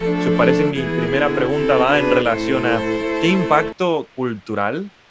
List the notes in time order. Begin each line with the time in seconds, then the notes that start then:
0.00 F3 A3 D4 A4
0.72 E3 B3 E4 G#4
1.13 D3
1.49 C3 C4 A4
1.86 B2 D4 G#4 B4
2.23 A2 E4 A4 C5
3.00 A3